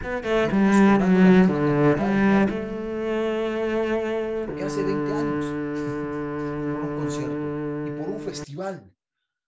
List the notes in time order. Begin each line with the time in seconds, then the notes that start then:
0.03 B3
0.23 A3
0.51 G3
0.99 F#3
1.48 D3
1.97 G3
2.49 A3
4.48 D3